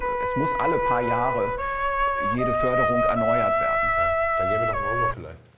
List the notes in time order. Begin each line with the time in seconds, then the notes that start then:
0.00 B4
1.57 C#5
2.36 D#5
3.15 E5
4.73 C#5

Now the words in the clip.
es muss alle paar Jahre jede Förderung erneuert werden. Ja, dann gehen wir doch mal rüber vielleicht.